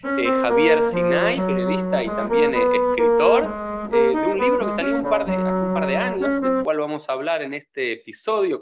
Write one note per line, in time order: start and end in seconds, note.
0.03 0.24 C#4
0.24 0.47 C4
0.49 0.92 A#3
0.92 1.36 F3
1.36 2.04 F#3
2.05 2.28 G#3
2.28 2.51 A#3
2.53 2.97 B3
2.97 3.42 A#3
3.42 3.88 G#3
3.91 4.13 A#3
4.13 4.36 D#4
4.38 4.59 B3
4.59 4.80 G#3
4.80 5.02 C#4
5.02 5.25 C#3
5.26 6.18 F#3
6.19 6.41 C#4
6.41 6.64 C4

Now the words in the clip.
eh, Javier Sinay, periodista y también eh, escritor, eh, de un libro que salió un par de, hace un par de años, del cual vamos a hablar en este episodio